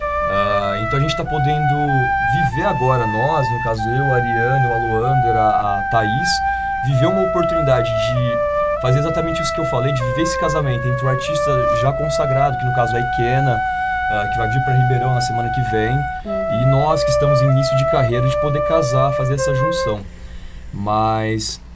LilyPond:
\new Staff \with { instrumentName = "flute" } { \time 4/4 \tempo 4 = 96 d''4 e''4 fis''4 g''4 | a''2 g''2 | fis''4 g''2 e''4~ | e''4 d''4 e''2 |
c''4 cis''4 d''4 e''4 | fis''1~ | fis''2 e''4 d''4 | e''4 d''2 c''4 | }